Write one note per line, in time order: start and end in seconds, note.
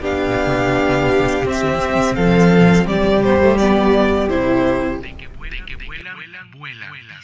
0.00 1.44 B3
0.00 1.44 D4
0.00 2.14 G4
0.00 1.46 F5
1.44 3.22 C4
1.44 2.16 C4
1.44 2.15 E5
2.15 2.85 F3
2.15 2.86 A4
2.15 2.86 F5
2.85 4.28 G3
2.85 5.00 G4
2.85 3.23 D5
3.23 3.41 B3
3.23 3.57 C5
3.41 3.59 A3
3.57 4.30 B3
3.57 4.28 D5
4.29 5.00 C3
4.29 5.01 E4
4.29 5.00 C5